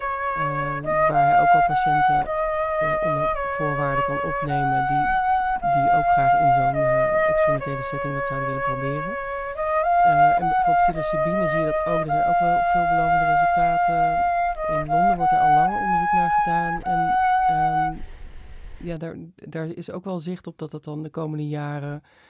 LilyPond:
\new Staff \with { instrumentName = "flute" } { \time 4/4 \tempo 4 = 107 cis''4. dis''8 f''4 fis''4 | dis''2 cis''2 | fis''2 f''2 | dis''4. cis''2~ cis''8~ |
cis''4 dis''8 f''4 fis''8 f''8 dis''8~ | dis''4. f''2~ f''8~ | f''2 dis''8 f''8 fis''4 | gis''2 fis''2 | }